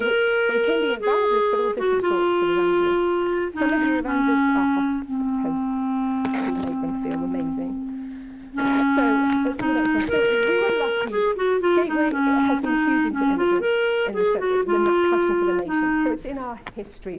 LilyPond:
\new Staff \with { instrumentName = "clarinet" } { \time 4/4 \tempo 4 = 119 ais'2 gis'4. fis'8 | f'2. dis'4 | cis'2 c'2~ | c'1~ |
c'4 cis'2 dis'4 | ais'2 gis'8 fis'8 f'8 dis'8 | cis'4 dis'4 cis'8 f'8 ais'4 | gis'8 fis'8 f'2 dis'4 | }